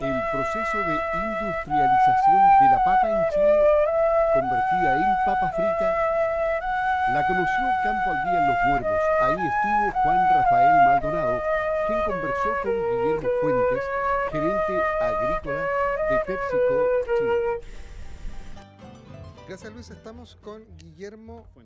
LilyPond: \new Staff \with { instrumentName = "flute" } { \time 4/4 \tempo 4 = 109 e''2. fis''4 | g''4 fis''8 e''8 d''4 e''4 | fis''2 e''2 | fis''2. f''4 |
dis''4 gis''4 fis''4 f''4 | dis''2 cis''4 ais'4 | b'4 cis''4 dis''2 | cis''4 dis''8 cis''8 b'4 ais'4 | }